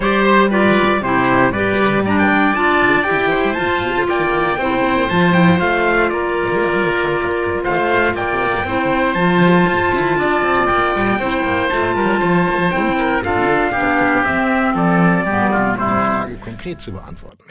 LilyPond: <<
  \new Staff \with { instrumentName = "trumpet" } { \time 4/4 \tempo 4 = 118 d''8 c''8 d''4 c''4 d''4 | ais''16 g''8. a''4 g''4 a''4 | g''2 a''8 g''8 f''4 | d''2. f''4 |
g''2 a''2~ | a''4 g''2 a''4~ | a''4 g''4 f''2 | e''4 d''2 c''4 | }
  \new Staff \with { instrumentName = "oboe" } { \time 4/4 c''4 b'4 g'4 b'4 | d''2~ d''8 c''4. | d''4 c''2. | ais'2. c''4 |
d''4 c''2. | d''2 c''4. ais'8 | c''4. ais'8 a'4 g'4~ | g'4 a'4 g'8 f'8 e'4 | }
  \new Staff \with { instrumentName = "clarinet" } { \time 4/4 g'4 f'4 e'4 g'4 | d'4 f'4 g'4 f'4~ | f'4 e'4 f'8 e'8 f'4~ | f'1~ |
f'4 e'4 f'2~ | f'2 e'4 f'4~ | f'4 e'4 f'4 d'4 | c'2 b4 g4 | }
  \new Staff \with { instrumentName = "cello" } { \time 4/4 g2 c4 g4~ | g4 d'4 e'4 f'4 | ais4 c'4 f4 a4 | ais2. a4 |
ais4 c'4 f4 f'8 e'8 | d'8 c'8 ais8 g8 c'8 ais8 a8 g8 | f8 ais16 f16 c'4 d'4 b4 | c'4 f4 g4 c4 | }
>>